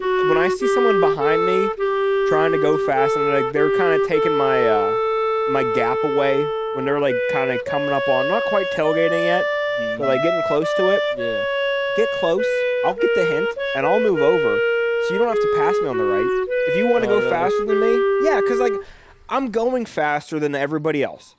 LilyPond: \new Staff \with { instrumentName = "clarinet" } { \time 4/4 \tempo 4 = 102 fis'4 g'4 a'4 g'4~ | g'4 a'4 g'4 a'4~ | a'1 | b'4 cis''2 d''4~ |
d''4 e''4 d''4 cis''4~ | cis''4 b'4 ais'4 cis''8 b'8 | ais'2 gis'4 fis'4 | b'4 ais'8 gis'8 g'2 | }